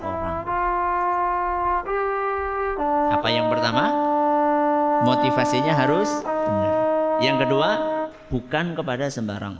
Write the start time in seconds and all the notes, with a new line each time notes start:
0.00 E4
0.46 F4
1.86 G4
2.77 D4
3.25 D#4
3.70 D4
6.26 D#4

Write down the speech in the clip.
orang. Apa yang pertama? Motivasinya harus benar. Yang kedua, bukan kepada sembarang